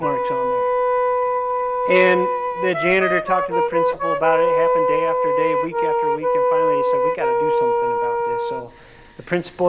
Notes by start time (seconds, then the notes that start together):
0.00 B4
2.72 E5
2.99 D#5
3.24 C#5
3.49 A#4
3.70 B4
3.98 C#5
4.20 B4
5.70 A#4
6.20 B4
7.18 A#4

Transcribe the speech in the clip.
marks on there. And the janitor talked to the principal about it. It happened day after day, week after week, and finally he said, We got to do something about this. So the principal